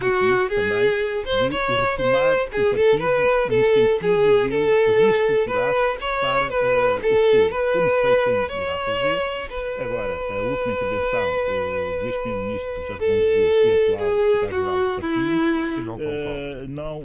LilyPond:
\new Staff \with { instrumentName = "violin" } { \time 4/4 \tempo 4 = 120 fis'4 gis'4. c''8 cis''4 | c''4 gis'8 a'8 b'4 a'4 | gis'4 a'2 b'4 | cis''4 b'4 a'4 b'4~ |
b'4 cis''2 b'4~ | b'1~ | b'2 a'2 | gis'4 fis'4 e'2 | }